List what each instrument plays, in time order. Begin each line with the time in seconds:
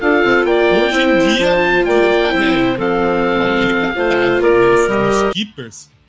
0.00 bassoon D4, viola F4, clarinet A4, oboe F5
0.24 bassoon C4
0.44 bassoon A#3, clarinet D5, oboe G5
0.91 bassoon C4, viola E4, clarinet C5
1.38 bassoon F3, viola F4, oboe A5
1.84 bassoon A#3, clarinet D5, oboe G5
2.29 bassoon C4, viola E4, clarinet C5
2.77 bassoon F3, viola C4, clarinet A4, oboe F5
3.94 bassoon A3, viola F4, clarinet C5
4.40 bassoon A#3, clarinet A#4, oboe D5
4.87 bassoon G3, viola G4, oboe D#5